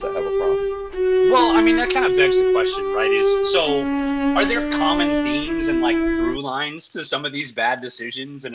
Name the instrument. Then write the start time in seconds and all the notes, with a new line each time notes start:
viola
0.00 G4
0.93 F#4
1.37 E4
1.82 F#4
2.71 G4
3.65 C#4
4.53 D4
5.46 E4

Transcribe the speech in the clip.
that have a problem. Well i mean that kind of begs the question right is so are there common themes and like through lines to some of these bad decisions and